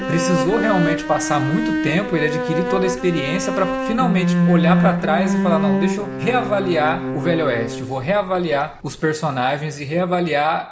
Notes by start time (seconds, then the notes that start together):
0.00 C4
0.49 D4
0.98 D#4
2.00 B3
2.97 C4
3.99 F3
5.00 G3
5.98 C3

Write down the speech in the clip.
Precisou realmente passar muito tempo, ele adquirir toda a experiência para finalmente olhar para trás e falar: não, deixa eu reavaliar o Velho Oeste, vou reavaliar os personagens e reavaliar